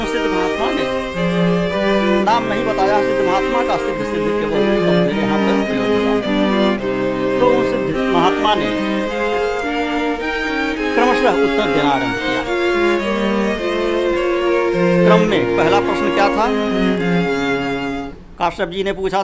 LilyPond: <<
  \new Staff \with { instrumentName = "violin" } { \time 4/4 \tempo 4 = 106 dis''2 d''2 | c''1 | d''4 dis''2 d''4 | c''2 dis''2 |
f''2 g''4 gis''4 | f''4 fis''4 f''4 dis''4~ | dis''4 cis''4 c''4 ais'4 | cis''4 dis''4 f''2 | }
  \new Staff \with { instrumentName = "violin" } { \time 4/4 ais'4 c''2 b'4 | g'2. gis'4~ | gis'4 ais'4 gis'4 d'8 f'8 | dis'2 g'4 c''4~ |
c''4 ais'2 gis'4~ | gis'4 ais'8 c''8 cis''2 | c''4. ais'4 a'8 f'4~ | f'4 gis'2. | }
  \new Staff \with { instrumentName = "viola" } { \time 4/4 g'2 gis'4 g'8 f'8 | dis'1 | f'4 dis'8 cis'8 c'4 b4 | g2 c'8 d'8 dis'4 |
gis'4 d'4 dis'2 | cis'4. dis'8 f'4 ais4 | f'2~ f'8. dis'16 cis'4~ | cis'4 c'4 cis'2 | }
  \new Staff \with { instrumentName = "cello" } { \time 4/4 dis'4 c'4 f4 g4 | c2 c'8 ais8 gis4 | g8 f8 g4 gis4 g4 | c2 c'8 ais8 gis8 g8 |
gis8 ais4. dis'8 cis'8 c'4 | cis'8 c'8 ais4. gis8 g4 | a4 ais4 f4 ais,4 | ais4 gis8 fis8 f8 cis4. | }
>>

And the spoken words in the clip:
उन सिद्ध महात्मा ने नाम नहीं बताया, सिद्ध महात्मा का सिद्ध सिद्ध केवल शब्द यहाँ पर प्रयोग हुआ है। तो उन सिद्ध महात्मा ने क्रमशः उत्तर देना आरंभ किया। क्रम में पहला प्रश्न क्या था? काश्यप जी ने पूछा